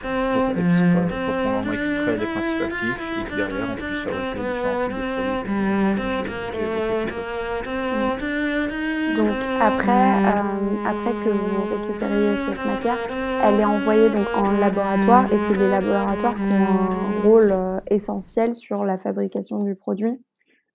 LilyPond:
\new Staff \with { instrumentName = "cello" } { \time 4/4 \tempo 4 = 110 c'4 f4 c'4 d'4 | e'4 f'8 e'8 d'8 cis'8 d'8 c'8 | b4 c'4 g4 c'8 ais8 | a4 ais4 c'4 d'4 |
dis'4 c'4 g4 gis4~ | gis2 cis'4 c'8 ais8 | c'4 cis'4 ais8 gis8 g4 | gis8 b8 ais8 gis8 g4 gis4 | }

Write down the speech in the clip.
pour être, pour qu'on en extrait les principes actifs et que derrière on puisse fabriquer différents types de produits comme, comme j'ai j'ai évoqué plus tôt. Mmh. Donc après, hem, après que vous récupériez cette matière, elle est envoyée donc en laboratoire et c'est les laboratoires qui ont un rôle, heu, essentiel sur la fabrication du produit?